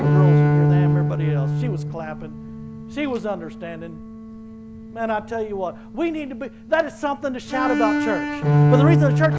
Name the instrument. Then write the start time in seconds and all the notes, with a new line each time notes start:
double bass
0.00 D3
1.87 A3
7.50 D4
8.42 D3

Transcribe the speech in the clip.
girls in here than everybody else. She was clapping. She was understanding. Man, I tell you what, we need to be, that is something to shout about church. But the reason the church